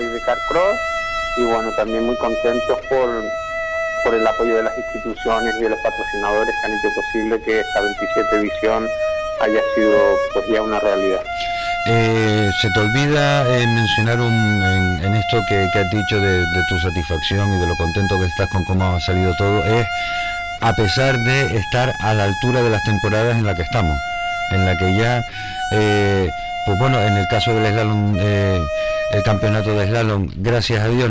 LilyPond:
\new Staff \with { instrumentName = "violin" } { \time 4/4 \tempo 4 = 64 e''2 dis''4 e''4~ | e''4. fis''8 gis''2 | fis''8 e''8 dis''4 cis''4 dis''4 | f''4 fis''4 dis''8 gis''8 fis''4 |
f''4 fis''4 gis''2 | f''2 fis''4 gis''4~ | gis''4 f''2 fis''4 | f''2 dis''2 | }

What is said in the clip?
y de carcross y bueno, también muy contentos por, por el apoyo de las instituciones y de los patrocinadores que han hecho posible que esta 27 edición haya sido pues ya una realidad. Eh, se te olvida eh, mencionar un, en, esto que, has dicho de, de, tu satisfacción y de lo contento que estás con cómo ha salido todo, es a pesar de estar a la altura de las temporadas en las que estamos en la que ya, eh, pues bueno, en el caso del slalom, eh, el campeonato de slalom, gracias a Dios